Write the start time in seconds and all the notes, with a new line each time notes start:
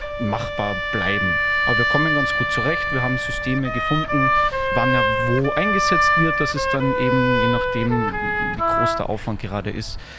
0.00 D5
3.63 D#5
4.07 D5
4.51 C5
5.43 D5
6.55 C5
6.79 B4
7.90 A4
8.12 G#4
8.58 E4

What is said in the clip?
machbar bleiben. Aber wir kommen ganz gut zurecht. Wir haben Systeme gefunden, wann er wo eingesetzt wird, dass es dann eben, je nachdem, wie groß der Aufwand gerade ist,